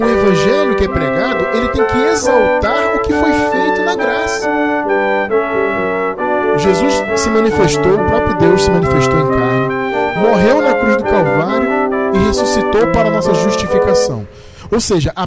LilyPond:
<<
  \new Staff \with { instrumentName = "trumpet" } { \time 4/4 \tempo 4 = 136 d''2 e''2 | fis''4 g''4 e''4 fis''4 | a''4 g''4 fis''4 g''4 | e''2 d''4 e''4~ |
e''4 fis''8 e''8 d''4 b'4 | e''4 dis''4 g''2 | f''4 g''8 f''8 e''4 d''8 c''8 | d''4 e''4 d''2 | }
  \new Staff \with { instrumentName = "horn" } { \time 4/4 b'2 c''2~ | c''4 b'4 a'2~ | a'2. b'4 | a'4 ais'4 fis'4 b'4 |
a'2. g'4~ | g'2. c''4~ | c''4 b'4 g'2~ | g'4 c''2 b'4 | }
  \new Staff \with { instrumentName = "trombone" } { \time 4/4 g'1 | a'4 d'4 e'4 d'4~ | d'4 e'4 d'2 | cis'2 d'2 |
cis'4 d'8 cis'8 d'2 | c'2~ c'8 d'8 dis'4 | d'8 c'8 d'4 c'8 d'8 e'4 | d'4 e'4 a4 b4 | }
  \new Staff \with { instrumentName = "tuba" } { \time 4/4 g2 c'4 b4 | a4 b4 cis'4 d'4 | fis4 cis'4 d'4 g4 | a8 g8 fis4 b8 a8 g4 |
a4 d4 fis4 g4 | c4 c'4. ais8 gis4~ | gis4 g4 c'2 | b4 e4 fis4 gis4 | }
>>